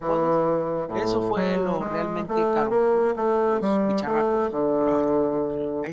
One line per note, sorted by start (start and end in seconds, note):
0.00 0.88 E3
0.88 1.33 A2
1.35 1.79 F#3
1.79 2.24 G#3
2.28 2.69 A3
2.69 3.15 A#3
3.15 3.60 A3
3.60 4.04 G3
4.04 4.49 A3
4.51 5.86 D3